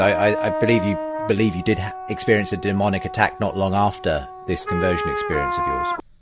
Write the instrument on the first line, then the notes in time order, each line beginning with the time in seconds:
trombone
0.00 D#4
1.33 F#4
4.66 G#4
5.32 F4